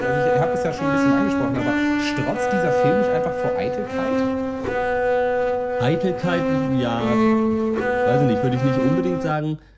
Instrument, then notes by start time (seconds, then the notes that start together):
double bass
0.00 B3
0.77 C#4
1.58 D4
2.34 B3
3.87 C4
4.66 B3
6.21 C4
6.99 A3
7.79 B3
8.55 C4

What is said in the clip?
Also ich habe das ja schon ein bisschen angesprochen, aber strotzt dieser Film nicht einfach vor Eitelkeit? Eitelkeit, ja, weiß ich nicht, würde ich nicht unbedingt sagen.